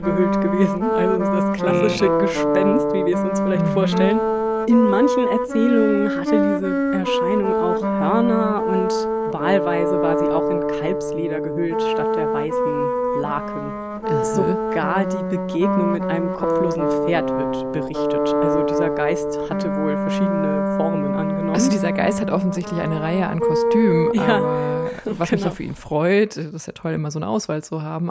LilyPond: \new Staff \with { instrumentName = "bassoon" } { \time 4/4 \tempo 4 = 77 g4 a8 g8 f8 e8 d4 | g4 a4 b4 cis'4 | d'8 cis'8 b8 a8 g4 a4 | d2. a4 |
b4 gis4 a4 fis4 | g8 fis8 e8 d8 c4 d4~ | d4 g2.~ | g4 gis4 ais4 b4 | }